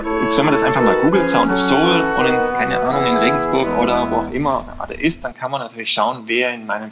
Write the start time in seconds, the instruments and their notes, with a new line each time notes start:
0.00 bassoon A3, clarinet E4, flute C#5, oboe C#5
0.41 oboe A4
0.74 bassoon D#3, clarinet F#4, flute B4
1.09 bassoon F3, clarinet C#4, oboe G#4
1.46 bassoon F#3, oboe F#4, flute A4
1.79 bassoon E3
2.15 bassoon D#3, clarinet B3, flute B4
2.50 bassoon B2
2.88 bassoon E3, oboe E4, flute G#4
3.59 bassoon E2, clarinet G#3, oboe B3, flute E4